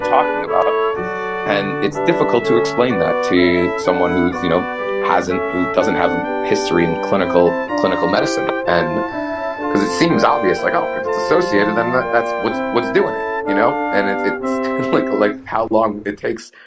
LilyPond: <<
  \new Staff \with { instrumentName = "trumpet" } { \time 4/4 \tempo 4 = 125 b'4 cis''4 d''2 | e''2 d''4 e''4 | fis''4 d''2 e''4 | fis''4 g''2~ g''8 a''8 |
ais''4 g''4 a''2~ | a''4 g''2 a''4~ | a''4 g''2 a''4 | f''2 e''2 | }
  \new Staff \with { instrumentName = "horn" } { \time 4/4 fis'8 gis'8 a'2. | b'4 a'4 b'4 a'4~ | a'4 b'2 a'4~ | a'4 g'4 b'4 c''4 |
d''4 c''2 e''4 | a'4 d''4 c''2~ | c''8 d''16 e''16 d''4 c''8 ais'8 a'4~ | a'4 g'2. | }
  \new Staff \with { instrumentName = "trombone" } { \time 4/4 d'4 e'4 fis'2 | d'4 cis'4 fis'4 e'4 | d'8 e'8 fis'4 g'4 cis'4 | d'2. e'4 |
f'4 g'4 f'4 e'4 | f'2 e'4 f'4~ | f'2 e'2 | d'2 c'2 | }
  \new Staff \with { instrumentName = "tuba" } { \time 4/4 b4 a4 fis4 d4 | g4 a4 b4 cis'4 | d'4 b4 g4 a4 | d'8 c'8 b4 g4 c'4 |
d'4 e'4 f'8 e'8 d'8 cis'8 | d'8 c'8 ais2 a8 g8 | f4 ais4 c'4 cis'4 | d'4 b4 c'2 | }
>>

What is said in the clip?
talking about? And it's difficult to explain that to someone who's you know hasn't who doesn't have history in clinical clinical medicine. And because it seems obvious like oh if it's associated then that, that's what's what's doing it you know? And it, it's like like how long it takes